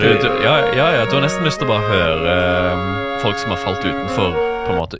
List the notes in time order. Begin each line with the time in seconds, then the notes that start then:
0.00 C#4 G#4 C#5 F5
0.26 C4
0.51 A#3 A#4
0.78 G#3
1.04 F#3 D#5
1.57 G#3 G#4 C5
2.07 C#3 C#5 F5
3.78 C#4
4.05 C4
4.28 A#3 A#4 F#5